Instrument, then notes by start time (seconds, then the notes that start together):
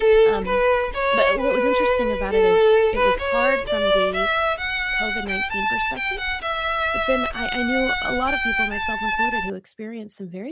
violin
0.00 A4
0.45 B4
0.93 C#5
1.38 B4
2.30 A4
2.94 B4
3.18 C#5
3.66 D5
4.13 E5
4.57 F#5
5.28 G5
5.50 A5
5.95 G5
6.18 F#5
6.41 E5
7.33 F#5
8.27 G5
8.70 A5